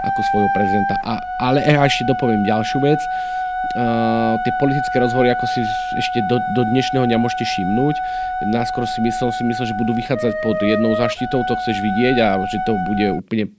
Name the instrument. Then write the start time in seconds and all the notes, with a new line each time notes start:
flute
0.00 G5
1.05 F#5
10.11 D#5
11.15 F#5